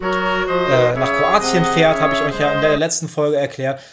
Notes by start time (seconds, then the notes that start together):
0.00 F#3 F#4 A#4 C#5
0.46 F3 C5 D#5
0.70 D#3
0.92 C#3 G#4 C#5 E5
1.39 C3 D#5 F#5
1.87 C#3 C#5 E5
2.30 G#3 C5 D#5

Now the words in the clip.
äh, nach Kroatien fährt, habe ich euch ja in der letzten Folge erklärt.